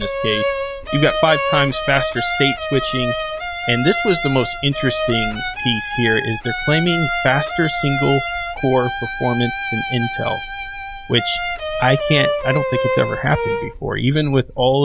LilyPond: \new Staff \with { instrumentName = "violin" } { \time 4/4 \tempo 4 = 140 cis''2 dis''4 cis''4 | dis''4 f''4 dis''2 | f''2. dis''4 | f''8 fis''8 gis''2 fis''4 |
f''4 dis''8 f''2~ f''8 | g''1~ | g''2 f''4 dis''4 | d''4 c''2 ais'4 | }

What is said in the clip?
this case. You've got five times faster state switching. And this was the most interesting piece here is they're claiming faster single core performance than Intel, which I can't, I don't think it's ever happened before. Even with all